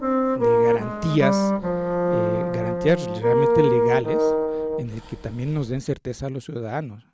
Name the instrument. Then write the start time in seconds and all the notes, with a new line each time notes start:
bassoon
0.00 C4
0.39 A#3
0.78 G#3
1.19 G3
1.62 F3
3.21 A#3
4.03 D#3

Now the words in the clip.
de garantías, eh, garantías realmente legales en el que también nos den certeza a los ciudadanos.